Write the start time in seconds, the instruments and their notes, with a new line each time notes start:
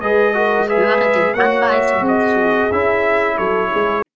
0.00 tuba G#3, trombone G#4, horn B4, trumpet D#5
0.34 trombone F#4, horn A#4
0.67 trombone G#4, horn B4, trumpet E5
1.34 tuba A#3, trombone F#4, horn C#5, trumpet F#5
1.71 trumpet E5
2.00 tuba C4, horn G#4
2.07 trumpet D#5
2.72 tuba C#4, trombone E4, trumpet E5
3.36 tuba F#3, horn A4, trumpet C#5
3.70 tuba G#3, horn G#4